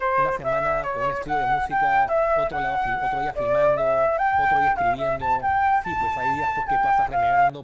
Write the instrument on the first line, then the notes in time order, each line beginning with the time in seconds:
flute
0.00 C5
0.43 E5
0.83 C#5
1.27 F#5
1.70 G5
2.08 E5
2.51 F#5
3.35 D5
3.76 E5
4.18 G5
4.76 F5
4.98 E5
5.20 A5
5.41 G5
5.83 A5
6.66 G5
7.11 F5